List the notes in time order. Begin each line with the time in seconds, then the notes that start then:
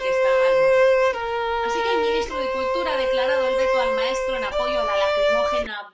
0.00 C5
1.13 A#4
2.30 C5
4.51 D5